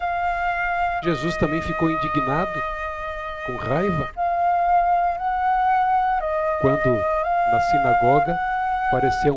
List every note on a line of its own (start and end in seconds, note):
0.00 1.02 F5
1.02 4.12 D#5
4.15 5.17 F5
5.17 6.20 F#5
6.20 7.23 D#5
7.23 8.25 F5
8.25 9.28 F#5